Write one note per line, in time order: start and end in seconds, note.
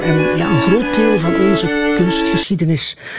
0.00 0.39 D4
0.00 0.39 F#4
0.00 0.38 B4
0.00 0.17 F#5
0.17 0.38 G#5
0.38 0.79 C#4
0.38 0.80 E4
0.38 0.78 C#5
0.38 0.79 A5
0.78 1.21 B3
0.78 1.19 D4
0.78 1.19 B4
0.78 1.21 G#5
1.19 1.63 C#4
1.19 1.60 E4
1.19 2.43 A4
1.19 1.62 E5
1.62 2.03 D4
1.62 2.02 D4
1.62 2.03 F#5
2.02 2.42 C#4
2.02 2.43 E4
2.02 2.43 A5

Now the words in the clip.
En ja, een groot deel van onze kunstgeschiedenis